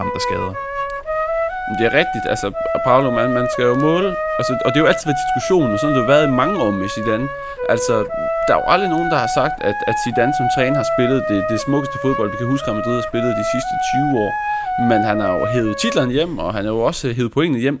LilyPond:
\new Staff \with { instrumentName = "flute" } { \time 4/4 \tempo 4 = 119 b'4 cis''4 dis''8 e''8 fis''4~ | fis''4 e''4 dis''4 cis''4 | dis''4 e''4 fis''8. e''16 dis''4 | e''8 dis''8 cis''2 b'4 |
e''4 fis''2 gis''4 | fis''4 e''4 dis''4 cis''4~ | cis''4 dis''4 e''4 fis''4 | gis''4 fis''4 dis''4 cis''4 | }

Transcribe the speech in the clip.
ramt af skader. Det er rigtigt, altså Paolo, man, man skal jo måle, altså, og det er jo altid været diskussion, og sådan har det jo været i mange år med Zidane. Altså, der er jo aldrig nogen, der har sagt, at, at Zidane som træner har spillet det, det smukkeste fodbold, vi kan huske, at Madrid har spillet de sidste 20 år. Men han har jo hævet titlerne hjem, og han har jo også hævet pointene hjem,